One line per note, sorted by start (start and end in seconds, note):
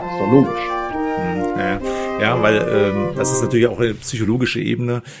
0.00 0.44 F3
0.00 0.91 F4
0.00 0.45 C5
0.00 0.42 A5
0.42 0.89 A#3
0.42 0.90 D5
0.42 0.65 F5
0.68 1.35 G5
0.89 1.34 D#4
0.89 1.35 D#4
0.89 1.56 A#4
1.34 1.78 D4
1.34 1.79 F4
1.34 1.80 F5
1.56 1.78 B4
1.79 2.24 C4
1.79 2.24 G4
1.79 2.69 C5
1.79 2.23 D#5
2.23 2.70 F3
2.23 2.68 G#4
2.23 3.13 D5
2.68 3.13 G3
2.68 2.90 G4
2.68 3.13 B4
2.90 3.13 F4
3.13 3.58 C3
3.13 3.58 D#4
3.13 3.58 G4
3.13 3.59 C5